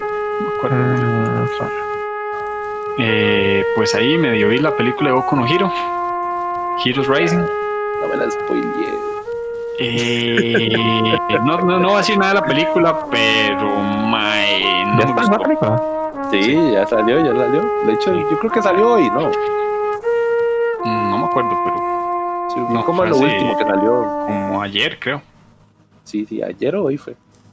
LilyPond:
\new Staff \with { instrumentName = "trombone" } { \time 4/4 \tempo 4 = 78 gis'1 | ais'2 gis'8 fis'8 f'4~ | f'4 gis'2. | ais'2 f'2 |
dis'4 cis'4. dis'8 f'4 | dis'4 cis'8 dis'8 f'16 fis'16 gis'4. | f'4 gis'4 ais'4 f'4~ | f'2 d'2 | }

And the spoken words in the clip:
No me acuerdo. Mm. Eh, pues ahí medio vi la película de Goku no Hero, Heroes Rising. No me la spoileé. Eh, no, no, no voy a decir nada de la película, pero mae, no ¿Ya me gustó. película? Sí, ya salió, ya salió. De hecho, Sí. yo creo que salió hoy, ¿no? Mm, No me acuerdo, pero Sí, No, como lo último que salió. como ayer creo. Sí, sí, ayer o hoy fue.